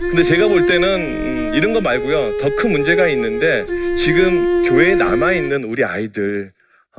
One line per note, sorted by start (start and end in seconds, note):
0.00 0.91 F4
0.91 1.83 D#4
1.88 3.68 G#4
3.68 5.52 F4